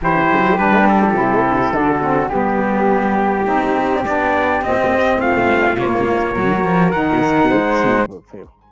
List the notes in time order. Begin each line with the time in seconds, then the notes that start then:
0.01 E3 E4 G4 C5
0.31 F#3
0.57 G3 D4 B4
0.88 A4
1.13 C3 E4
1.72 D3 D4 F#4
2.01 C4
2.29 G3 B3 G4
3.45 C4 D#4
4.04 B3 D4 D5
4.61 C4 D#5
5.18 A3 F4 F5
5.76 A#3 C#5
6.32 F#3 F#4 A#4
6.63 F3
6.91 D#3 D#4 F#5
7.49 G#3 C5